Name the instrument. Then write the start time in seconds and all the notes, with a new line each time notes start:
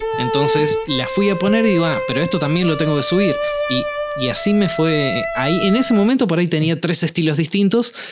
violin
0.00 A4
0.87 C5
2.60 D5
4.35 E5